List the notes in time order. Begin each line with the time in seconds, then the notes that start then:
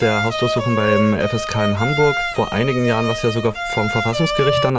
0.01 F5
0.30 D#5
0.58 C#5
1.20 D#5
1.77 F5
2.34 D#5
3.55 F5
4.12 D5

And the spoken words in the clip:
der Hausdurchsuchung beim FSK in Hamburg vor einigen Jahren, was ja sogar vom Verfassungsgericht dann